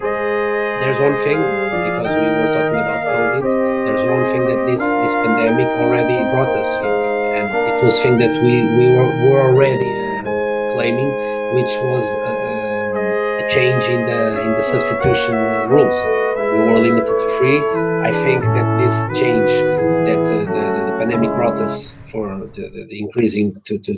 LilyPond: <<
  \new Staff \with { instrumentName = "trumpet" } { \time 4/4 \tempo 4 = 88 dis''2 f''4 g''4 | f''4 dis''2 f''4 | g''2 f''2 | g''2 ais''4 gis''4~ |
gis''2. dis''4~ | dis''4 e''4 fis''8 e''8 dis''4 | e''4 cis''4 b'4 a'4 | b'4 gis'4 fis'4 e'4 | }
  \new Staff \with { instrumentName = "horn" } { \time 4/4 c''2~ c''8 d''8 dis''4~ | dis''8 d''8 c''2 ais'4~ | ais'4 c''2 ais'4~ | ais'2. c''4~ |
c''1~ | c''4 cis''2 b'4~ | b'4. a'4 gis'8 e'4 | fis'4 e'4 cis'2 | }
  \new Staff \with { instrumentName = "trombone" } { \time 4/4 gis'2. ais'4~ | ais'8 gis'8 g'4 gis'8 g'8 f'4 | dis'2. d'4 | dis'1~ |
dis'2. gis'4~ | gis'2 fis'2 | e'2~ e'8 d'8 cis'4 | b2 a4 gis4 | }
  \new Staff \with { instrumentName = "tuba" } { \time 4/4 gis2 g8 f8 dis4 | ais4 c'2 d'4 | dis'8 d'8 c'8 ais8 gis4 ais4 | dis2 g4 gis4~ |
gis1~ | gis4 cis'8 b8 ais4 b8 a8 | gis4 a4 e4 a,4 | dis4 e4 fis4 cis4 | }
>>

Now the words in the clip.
There's one thing because we were talking about COVID. There's one thing that this this pandemic already brought us, and it was thing that we we were were already. Um, claiming, which was um, a change in the in the substitution rules. We were limited to three. I think that this change that uh, the, the, the pandemic brought us for the, the, the increasing to, to,